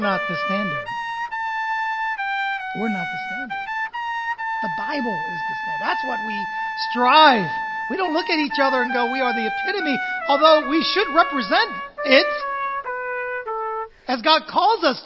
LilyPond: \new Staff \with { instrumentName = "trumpet" } { \time 4/4 \tempo 4 = 138 d''2 ais''4 a''4~ | a''4 g''4 fis''2 | g''8 a''8 ais''4 a''2~ | a''1~ |
a''2~ a''8 ais''4 a''8~ | a''8 g''2 fis''4 e''8 | d''8 cis''2. d''8~ | d''8 cis''4 b'4. a'4 | }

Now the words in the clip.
not the standard. We're not the standard. The Bible is the standard. That's what we strive. We don't look at each other and go, we are the epitome, although we should represent it as God calls us